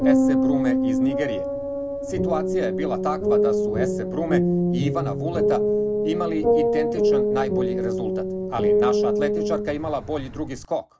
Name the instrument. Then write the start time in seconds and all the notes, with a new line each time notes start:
tuba
0.00 C4
1.07 C#4
2.17 F#3
3.20 G#3
3.75 F#3
4.28 F3
4.79 C#3
5.34 G#3
6.43 A#3
6.95 G#3
7.48 F#3
8.58 G#3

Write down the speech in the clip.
Ese Brume iz Nigerije. Situacija je bila takva da su Ese Brume i Ivana Vuleta imali identičan najbolji rezultat, ali naša atletičarka imala bolji drugi skok,